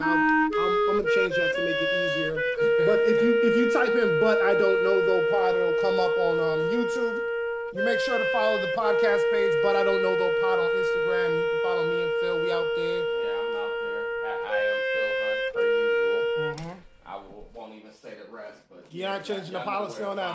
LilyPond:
\new Staff \with { instrumentName = "clarinet" } { \time 4/4 \tempo 4 = 116 dis'4 gis'4 ais'8 c''8 cis''4~ | cis''8 b'8 ais'2.~ | ais'1~ | ais'2. c''4~ |
c''4 ais'2.~ | ais'1~ | ais'1 | c''2 ais'2 | }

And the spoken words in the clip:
I'll, I'm, I'm gonna change that to make it easier. But if you if you type in "but I don't know though" pod, it'll come up on um, YouTube. You make sure to follow the podcast page, but I don't know though pod on Instagram. You can follow me and Phil. We out there. Yeah, I'm out there. I, I am Phil Hunt per usual. Mm-hmm. I will, won't even say the rest, but You're not changing the policy on that,